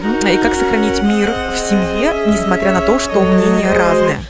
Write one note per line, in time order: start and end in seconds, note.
0.00 0.53 D#4
0.00 1.05 F#4
0.00 1.03 A#4
0.00 2.09 F#5
0.53 1.05 C#4
1.04 2.08 C4
1.04 3.09 G#4
1.04 2.59 D#5
2.08 3.11 C#4
2.08 3.08 E5
2.60 3.63 C#5
3.08 3.63 F#3
3.08 3.60 A4
3.08 4.12 D#5
3.60 4.15 G#3
3.60 3.85 G#4
3.60 4.15 C5
3.85 4.11 F#4